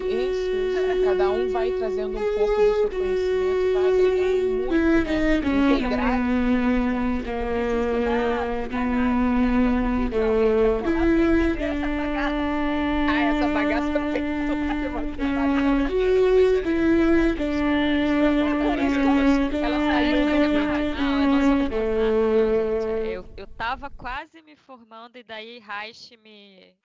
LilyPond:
\new Staff \with { instrumentName = "viola" } { \time 4/4 \tempo 4 = 83 fis'2. gis'4 | fis'2~ fis'8 e'8 dis'8 cis'8 | b2 ais2 | b2 a4 e'4 |
d'1~ | d'4 cis'4 fis'4 e'4 | d'2 cis'4 d'4~ | d'4 cis'4 a2 | }